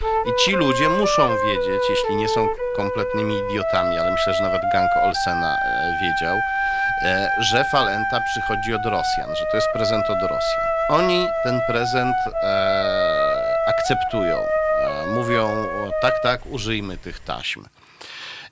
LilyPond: \new Staff \with { instrumentName = "flute" } { \time 4/4 \tempo 4 = 117 a'8 b'8 c''4 d''8 c''8 b'4 | a'4 b'2 e''4~ | e''4 f''4 g''2~ | g''1~ |
g''4 fis''4 dis''4 e''4~ | e''2. fis''4 | e''4 dis''4 e''4 fis''8 e''8 | dis''4 cis''2 dis''4 | }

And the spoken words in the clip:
I ci ludzie muszą wiedzieć, jeśli nie są kompletnymi idiotami, ale myślę, że nawet gang Olsena e, wiedział, że Falenta przychodzi od Rosjan, że to jest prezent od Rosjan. Oni ten prezent akceptują. Mówią, tak, tak, użyjmy tych taśm.